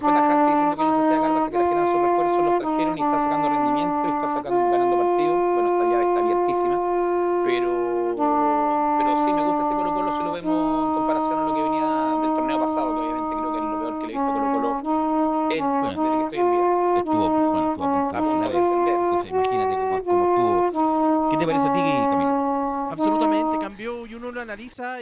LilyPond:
\new Staff \with { instrumentName = "saxophone" } { \time 4/4 \tempo 4 = 81 d'4 dis'4 f'4. dis'8 | d'2 f'2~ | f'2. d'4~ | d'2 dis'2~ |
dis'2. cis'4 | dis'4 cis'8 dis'8 f'4 dis'4 | cis'8 dis'8 f'4 fis'4 f'4 | dis'4 cis'2 dis'4 | }